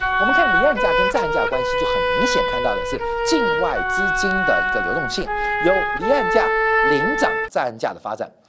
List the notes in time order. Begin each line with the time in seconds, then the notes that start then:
0.00 F#4
0.75 B4
1.14 A#4
1.51 B4
2.99 A#4
3.73 F#4
5.26 G#4
6.00 A4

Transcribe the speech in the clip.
我们看离岸价跟在岸价的关系，就很明显看到的是境外资金的一个流动性，由离岸价领涨在岸价的发展。